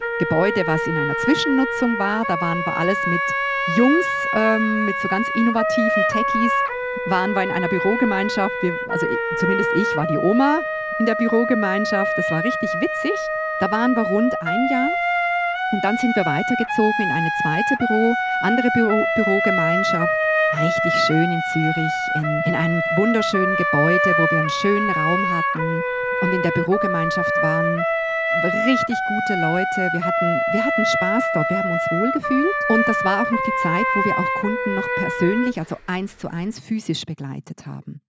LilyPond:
\new Staff \with { instrumentName = "trumpet" } { \time 4/4 \tempo 4 = 54 ais'2 cis''2~ | cis''4 dis''8 cis''8 b'2 | ais'4 dis''2.~ | dis''4 f''4 fis''4 gis''4 |
fis''4 e''4 dis''8 e''8 fis''4 | e''4 d''4 cis''4 b'4 | d''4 e''4 fis''4 e''4~ | e''4 d''4 c''4 b'4 | }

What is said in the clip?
Gebäude, was in einer Zwischennutzung war. Da waren wir alles mit Jungs, ähm, mit so ganz innovativen Techies, waren wir in einer Bürogemeinschaft. Wir, also zumindest ich war die Oma in der Bürogemeinschaft. Das war richtig witzig. Da waren wir rund ein Jahr. Und dann sind wir weitergezogen in eine zweite Büro, andere Büro, Bürogemeinschaft, richtig schön in Zürich, in, in einem wunderschönen Gebäude, wo wir einen schönen Raum hatten. Und in der Bürogemeinschaft waren richtig gute Leute. Wir hatten, wir hatten Spaß dort, wir haben uns wohlgefühlt. Und das war auch noch die Zeit, wo wir auch Kunden noch persönlich, also eins zu eins physisch begleitet haben.